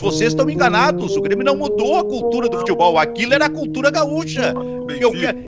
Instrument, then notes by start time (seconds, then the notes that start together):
tuba
0.01 D#3
0.54 F3
1.07 G3
1.63 G#3
2.20 A#3
3.28 D#3
4.35 B3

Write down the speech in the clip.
vocês estão enganados. O Grêmio não mudou a cultura do futebol. Aquilo era a cultura gaúcha. Quero...